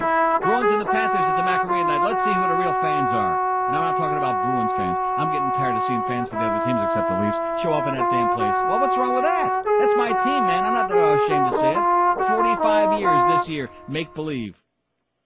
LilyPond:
\new Staff \with { instrumentName = "trombone" } { \time 4/4 \tempo 4 = 143 e'4 fis'8 gis'8 fis'2 | f'4 fis'2.~ | fis'1~ | fis'2. e'4~ |
e'2. f'4 | fis'2. gis'4 | fis'2 gis'4 fis'8 dis'8 | f'4 fis'8 f'8 dis'4 f'4 | }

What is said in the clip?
Bruins and the Panthers at the Macarena night. Let's see who the real fans are. And I'm not talking about Bruins fans. I'm getting tired of seeing fans for the other teams except the Leafs show up in that damn place. Well, what's wrong with that? That's my team, man. I'm not uh, ashamed to say it. 45 years this year. Make believe.